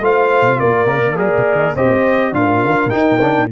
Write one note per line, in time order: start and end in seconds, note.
0.00 0.58 A3
0.00 0.87 F4
0.00 0.59 C5
0.00 0.59 F5
0.59 1.75 A#3
0.59 1.17 A#4
0.59 1.17 D5
0.87 1.16 A#4
1.16 1.73 G#4
1.16 1.76 A#4
1.16 1.75 D5
1.75 2.32 C4
1.75 2.33 G4
1.75 2.33 C5
1.75 2.33 D#5
2.32 2.90 D4
2.32 2.90 F4
2.32 3.47 A#4
2.32 2.89 F5
2.89 3.19 D#4
2.89 3.47 D#4
2.89 3.47 G5
3.20 3.47 D4